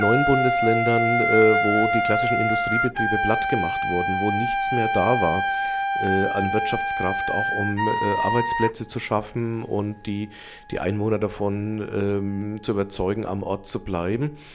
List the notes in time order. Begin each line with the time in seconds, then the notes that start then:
0.00 F5
2.94 G5
7.76 A#5
8.71 G#5